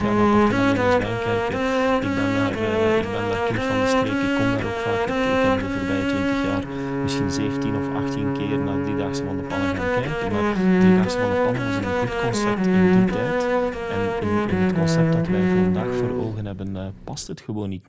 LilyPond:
\new Staff \with { instrumentName = "cello" } { \time 4/4 \tempo 4 = 118 gis4 cis'8 b8 ais4 c'4 | cis'4 a4 ais4 c'4 | cis'4 ais4 c'4 cis'4~ | cis'4 cis2.~ |
cis2~ cis8. cis'8 b8 ais16~ | ais16 gis8 fis4 b4 cis'8 b8 ais16~ | ais16 gis8 fis4 b4~ b16 ais4 | gis8 fis8 e4 fis4 b,4 | }